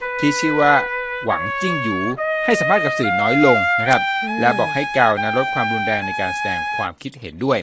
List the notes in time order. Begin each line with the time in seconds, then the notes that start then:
0.00 B4
1.28 C#5
2.17 D#5
3.03 F5
3.86 G5
4.27 G#5
5.16 G5
6.01 G#5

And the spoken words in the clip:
ที่ชื่อว่าหวังจิ้งหยูให้สัมภาษณ์กับสื่อน้อยลงนะครับและบอกให้เกานะลดความรุนแรงในการแสดงความคิดเห็นด้วย